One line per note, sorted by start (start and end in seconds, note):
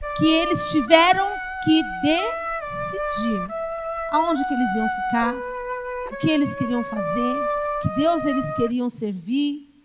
0.01 0.87 D5
0.87 2.17 F#5
2.17 2.60 E5
2.60 3.47 D5
3.48 4.35 E5
4.35 5.22 F#5
5.22 6.09 B4
6.10 6.95 C#5
6.95 7.82 D5
7.82 8.69 D#5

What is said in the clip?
que eles tiveram que decidir aonde que eles iam ficar, o que eles queriam fazer, que Deus eles queriam servir,